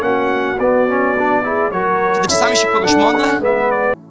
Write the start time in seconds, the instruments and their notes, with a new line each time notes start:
0.00 tuba A#3, trombone C#4, horn F#4, trumpet F#5
0.59 tuba B3, trombone B3, trumpet D5
0.88 trombone C#4
1.18 trombone D4
1.43 trombone E4, horn G#4
1.71 tuba F#3, trombone F#4, horn A#4, trumpet C#5
2.28 tuba C#4, trombone E4, horn A4, trumpet E5
2.83 trombone D4, tuba D4, trumpet F#5
3.16 trombone C#4
3.39 tuba G#3, trombone B3, horn B4, trumpet E5
3.71 trumpet D5